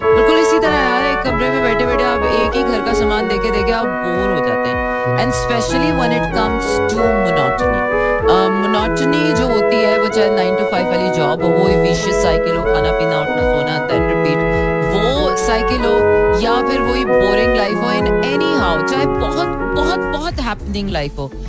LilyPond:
<<
  \new Staff \with { instrumentName = "trumpet" } { \time 4/4 \tempo 4 = 95 cis''4 d''4 e''4 cis''4 | fis''2 dis''2~ | dis''4 gis''4 fis''4 e''4 | d''4 cis''4 b'4 e''4 |
fis''2 e''2 | fis''2 e''2 | cis''4 b'4 cis''4 dis''4 | cis''8 b'8 ais'4 gis'4 ais'4 | }
  \new Staff \with { instrumentName = "horn" } { \time 4/4 a'2 gis'2 | fis'8 gis'8 ais'4 b'2~ | b'2 ais'8 b'8 cis''4 | b'4 e'8 fis'8 gis'8 a'8 b'4 |
cis''4 b'8 fis'8 gis'4 b'4 | cis''4 b'2. | a'4 gis'4 fis'2 | gis'4. fis'4 f'8 fis'4 | }
  \new Staff \with { instrumentName = "trombone" } { \time 4/4 e'4 fis'4 e'4. dis'8 | cis'4 fis'2.~ | fis'4 e'8 dis'8 cis'4 fis'4~ | fis'8 gis'8 a'4 e'2~ |
e'4 dis'4 b4 e'4~ | e'4 dis'4 gis'2 | fis'4 dis'4 cis'4 b4 | gis4 cis'2. | }
  \new Staff \with { instrumentName = "tuba" } { \time 4/4 a4 fis4 cis4 cis'8 b8 | ais8 gis8 fis4 b2 | b,4 e4 fis8 gis8 ais4 | b4 a4 e4 gis4 |
a4 b4 e4 gis4 | a4 b4 e2 | fis4 gis4 ais4 b4 | f4 fis4 cis4 fis4 | }
>>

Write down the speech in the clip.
बिल्कुल इसी तरह यार, एक कमरे में बैठे बैठे आप एक ही घर का सामान देखे देखे आप बोर हो जाते हैं। And specially when it comes to monotony monotony जो होती है, वो चाहे नाइन टू फाइव वाली जॉब हो वो विशियस साइकिल हो, खाना पीना, उठना, सोना एंड देन रिपीट वो साइकिल हो, या फिर वही बोरिंग लाइफ हो इन एनी हाउ चाहे बहुत बहुत बहुत हैपनिंग लाइफ हो।